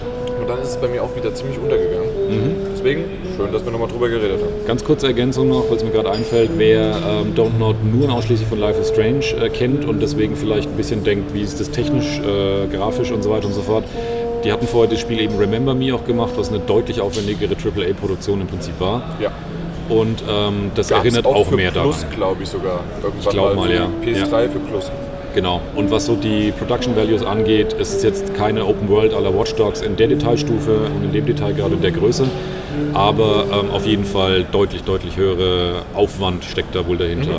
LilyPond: \new Staff \with { instrumentName = "tuba" } { \time 4/4 \tempo 4 = 56 b4. a8 g4 fis4 | gis4 a4 e4 a,4 | a4 d2 d'4 | b4 ais2 b4 |
e1~ | e2 e'8 d'8 cis'4 | d'8 cis'8 b8 a8 g4 a4 | d4. e8 fis8 d8 g4 | }